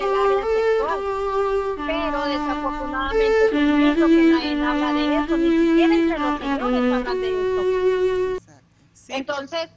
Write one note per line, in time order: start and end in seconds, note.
0.00 0.42 G4
0.42 0.86 A4
0.88 1.77 G4
1.77 3.09 D4
3.11 3.52 A4
3.52 3.95 D4
3.95 4.39 E4
4.42 5.27 D4
5.27 6.15 E4
6.16 6.38 D4
6.42 6.59 C#4
6.59 7.03 B3
7.06 8.38 F#4